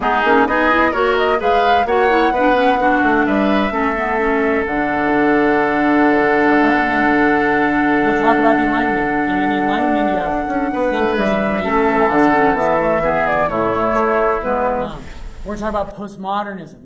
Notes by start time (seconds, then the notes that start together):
0.00 G#3 B3 D#4 G#4
0.24 A#3 C#4
0.46 B3 D#4 G#4 D#5
0.70 E4
0.91 A#3 F#4 A#4 C#5
1.17 D#5
1.37 G#3 G#4 B4 F5
1.85 A#3 F#4 C#5 F#5
2.09 E4
2.31 B3 B4
2.37 D4
2.53 C#4
2.80 D4 F#4
3.03 A3
3.25 G3 B4 E5
3.70 A3 C#4 A4
3.96 B3
4.18 C#4
4.66 D3 D4 F#5
9.76 D4
10.47 C#4
10.72 B3 B4
10.92 A3
11.17 G3 E5
11.62 A3 C#4 A4
12.09 D3 D4 F#5
12.32 C#4
12.53 E3 B3 E5
12.78 A3
13.02 B3 G#4
13.27 D5
13.48 A2 A3 E4 C#5
13.93 A3
14.42 G#3 B3 B4